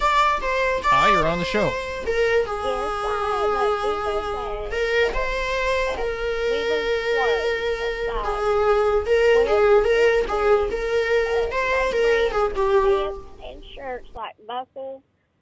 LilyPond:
\new Staff \with { instrumentName = "viola" } { \time 4/4 \tempo 4 = 146 d''4 c''4 d''4 c''4~ | c''4 ais'4 gis'2~ | gis'2.~ gis'8 ais'8~ | ais'8 c''2 ais'4.~ |
ais'1 | gis'2 ais'4 gis'4 | ais'4 gis'4 ais'2 | c''4 ais'4 gis'8 g'4. | }